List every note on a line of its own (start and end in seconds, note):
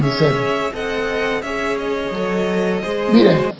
0.00 0.71 C#4
0.00 0.71 G#4
0.00 0.72 C#5
0.00 0.72 E5
0.73 1.42 C4
0.73 1.43 A4
0.73 1.43 D#5
0.73 1.42 F#5
1.42 2.10 C#4
1.42 2.13 G#4
1.42 2.82 C#5
1.42 1.77 E5
1.78 3.51 D#5
2.10 2.81 F#3
2.10 2.82 A4
2.82 3.51 G#3
2.82 3.17 G#4
2.82 3.51 C5
3.18 3.51 F#4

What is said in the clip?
mi ser. Mire,